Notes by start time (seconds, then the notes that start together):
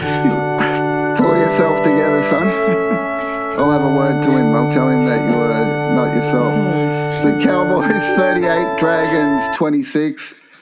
0.00 D3 D4 F#4 F#5
1.19 G3 B4 E5
2.39 A3 C#4 A4
3.57 D3 D4 F#5
7.18 D4
7.79 G5
8.38 C#4 E4 A5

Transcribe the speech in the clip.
Pull yourself together, son. I'll have a word to him. I'll tell him that you are not yourself. Oh, so Cowboys 38, Dragons 26.